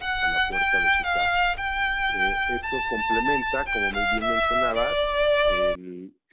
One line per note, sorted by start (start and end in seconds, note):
0.00 0.52 F#5
0.52 1.03 G5
1.03 1.56 F5
1.57 2.62 G5
2.62 3.66 A5
3.66 3.92 G5
3.94 4.20 F5
4.20 4.73 E5
4.75 5.75 D5